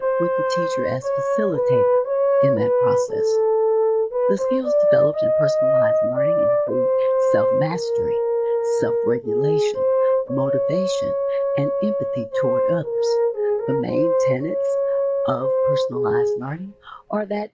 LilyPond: \new Staff \with { instrumentName = "horn" } { \time 4/4 \tempo 4 = 117 c''2 cis''4 b'4 | cis''4 b'4 a'2 | b'8 c''8 d''4 dis''2 | d''4 c''2 ais'4~ |
ais'2 gis'4 c''4 | cis''1 | c''4 ais'4 gis'8 ais'8 c''4 | cis''2 c''4 gis'4 | }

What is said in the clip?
with the teacher as facilitator in that process. The skills developed in personalized learning include self-mastery, self-regulation, motivation, and empathy toward others. The main tenets of personalized learning are that